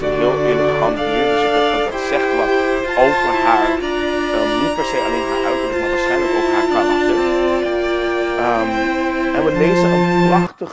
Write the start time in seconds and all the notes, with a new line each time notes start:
0.00 D3 D4 F#4 D5
0.91 D4 A4 D5 F5
1.89 E4 G4 C5 G5
2.84 F4 A5
3.32 E4
3.80 D4 D5 A#5
4.75 E4 G4 C5
5.72 F4 A5
6.21 E4
6.68 D4 D5
7.15 C4
7.63 A#3 G5
8.55 C4 E4 C5
9.53 F3 F4 A5